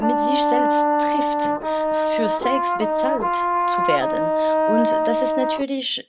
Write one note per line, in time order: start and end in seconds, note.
0.00 1.60 D4
1.61 2.41 D#4
2.43 2.79 F4
2.79 3.19 D#4
3.21 4.00 F4
4.00 5.60 D#4